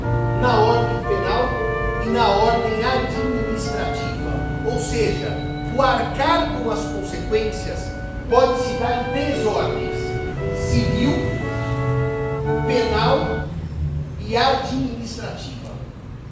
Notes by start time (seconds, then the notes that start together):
0.00 A#2 D4 F4 A#4
1.02 A#3 F4 A#4 D5
1.55 A3
2.05 G3 G4 E5
3.11 A3 C#4 A4
3.64 F5
4.13 D3 D4 F#5
6.21 D4
7.27 C#4
8.26 B3 B4 G5
9.31 A3 F#4 F#5
10.35 G3 B4 E5
11.38 A3 C#4 A4
12.43 D3 A3 F#5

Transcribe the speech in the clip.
na ordem penal e na ordem administrativa. Ou seja, o arcar com as consequências pode se dar em três ordens: civil, penal e administrativa.